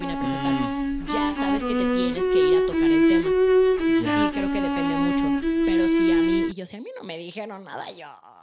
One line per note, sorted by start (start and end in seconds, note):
0.00 1.06 C#4
1.07 1.34 D4
1.35 1.60 C#4
1.60 2.14 B3
2.16 2.70 F#4
2.72 3.23 E4
3.23 3.77 F#4
3.79 4.04 E4
4.04 4.31 D4
4.32 5.41 C#4
5.42 6.50 E4